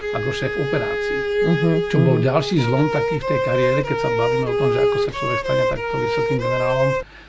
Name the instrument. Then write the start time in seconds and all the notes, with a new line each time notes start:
violin
0.00 G#4
2.56 A#4
3.21 C5
3.83 A#4
4.45 G#4
5.12 C#5
5.43 C5
5.75 A#4
6.38 C5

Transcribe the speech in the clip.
ako šéf operácií. Uh-huh, čo bol uh-huh. ďalší zlom taký v tej kariére, keď sa bavíme o tom, že ako sa človek stane takto vysokým generálom,